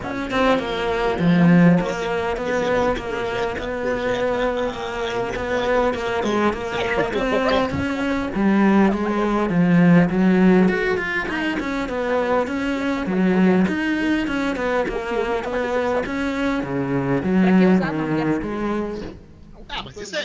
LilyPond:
\new Staff \with { instrumentName = "cello" } { \time 4/4 \tempo 4 = 101 cis'8 c'8 ais4 f4 ais4 | b4 ais4 b2 | ais4 b4 ais8 gis8 ais4 | c'4 cis'4 g4 gis4 |
f4 fis4 fis'8 f'8 dis'8 cis'8 | b4 cis'4 fis4 dis'4 | cis'8 b8 ais4 b4 cis'4 | cis4 fis4 dis4 gis4 | }